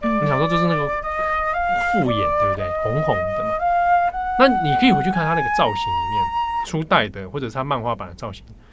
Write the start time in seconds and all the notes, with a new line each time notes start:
0.01 D5
1.02 D#5
1.53 F5
2.05 D5
2.57 D#5
3.59 F5
4.11 F#5
5.12 G#5
5.63 A#5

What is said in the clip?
嗯，你想说就是那个复眼，对不对？红红的嘛。那你可以回去看它那个造型里面，初代的或者是它漫画版的造型，